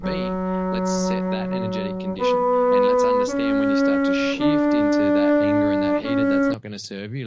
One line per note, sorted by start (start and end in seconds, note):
0.02 2.18 F#3
2.18 3.26 B3
3.26 4.35 C#4
4.38 6.02 D4
6.02 6.54 C#4